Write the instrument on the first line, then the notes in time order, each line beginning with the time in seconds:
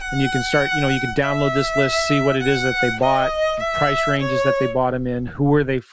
violin
0.00 F#5
1.22 E5
2.39 F#5
3.02 D#5
3.59 E5
4.20 C#5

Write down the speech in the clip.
and you can start you know you can download this list see what it is that they bought price ranges that they bought them in, who were they,